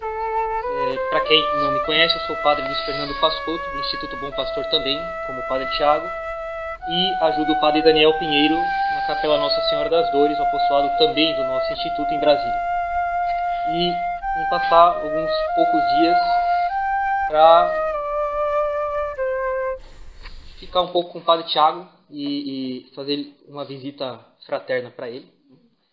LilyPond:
\new Staff \with { instrumentName = "flute" } { \time 4/4 \tempo 4 = 97 a'4 b'8 c''8 d''4 e''4~ | e''4 cis''2 e''4~ | e''2. fis''4~ | fis''4 g''2 e''4 |
f''2 e''4 f''4~ | f''2. g''4 | dis''4 f''2 g''4 | dis''4 d''2 c''4 | }